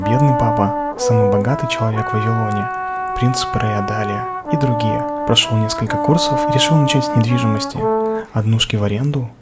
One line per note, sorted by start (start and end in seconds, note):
0.00 0.95 D4
0.98 1.45 B3
1.45 1.93 E4
1.95 4.44 F#4
4.44 5.39 D4
5.39 5.87 E4
5.87 7.27 D4
7.27 7.74 C#4
7.77 8.24 A3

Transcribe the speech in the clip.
бедный папа», «Самый богатый человек в Вавилоне», «Принцип Рэя Далия» и другие. Прошел несколько курсов и решил начать с недвижимости. Однушки в аренду